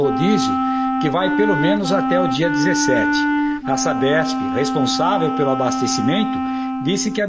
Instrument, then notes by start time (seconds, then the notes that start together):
clarinet
0.00 C4
1.18 D4
1.81 C4
2.39 D4
3.61 C4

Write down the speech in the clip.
rodízio, que vai pelo menos até o dia 17. A Sabesp, responsável pelo abastecimento, disse que a